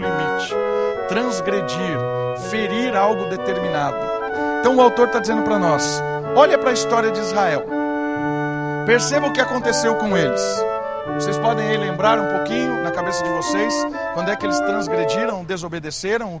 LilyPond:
<<
  \new Staff \with { instrumentName = "clarinet" } { \time 4/4 \tempo 4 = 125 fis''4 e''2 dis''4~ | dis''4 cis''2 d''4 | e''8. g''16 fis''4 g''4 fis''4~ | fis''4 e''2. |
fis''2. a''4 | g''8 fis''8 e''4. d''4.~ | d''4 fis''4 g''4 a''4 | ais''4 a''8 g''8 f''4 e''4 | }
  \new Staff \with { instrumentName = "horn" } { \time 4/4 ais'4 b'4 cis''4. b'16 ais'16 | b'4 ais'2 b'4 | a'1~ | a'1~ |
a'1 | d''2 cis''4 a'4~ | a'4 d''4. c''4. | d''4 e''4 d''4 cis''4 | }
  \new Staff \with { instrumentName = "trombone" } { \time 4/4 cis'4 gis'4 fis'2~ | fis'1 | e'4 d'4 e'4 d'4~ | d'4 cis'2. |
d'2~ d'8 e'8 fis'8 e'8 | d'4 b'4 a'4 fis'4~ | fis'4 a'4 g'4 f'4~ | f'4 e'4 f'8 g'8 a'4 | }
  \new Staff \with { instrumentName = "tuba" } { \time 4/4 fis4 gis4 ais4 b4 | b,4 fis2 b8 cis'8~ | cis'4 d'4 cis'4 d'4 | d4 a2. |
d'4 d2 d'8 cis'8 | b8 a8 g4 a4 d4~ | d4 d'4 e'4 f'8 e'8 | d'4 cis'4 d'4 a4 | }
>>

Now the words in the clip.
limite. Transgredir, ferir algo determinado. Então o autor está dizendo para nós: olha para a história de Israel. Perceba o que aconteceu com eles. Vocês podem aí lembrar um pouquinho na cabeça de vocês quando é que eles transgrediram, desobedeceram, o